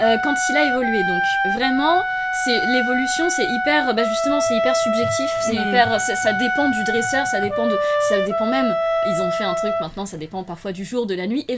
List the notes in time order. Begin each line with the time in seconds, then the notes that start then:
0.00 F#5
0.80 G5
1.59 F#5
3.95 E5
5.55 F#5
7.49 D5
8.29 E5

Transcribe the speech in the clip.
euh, quand il a évolué. Donc vraiment, c'est l'évolution, c'est hyper, bah justement, c'est hyper subjectif. C'est Mm. hyper, ça, ça dépend du dresseur, ça dépend de, ça dépend même. Ils ont fait un truc maintenant, ça dépend parfois du jour, de la nuit et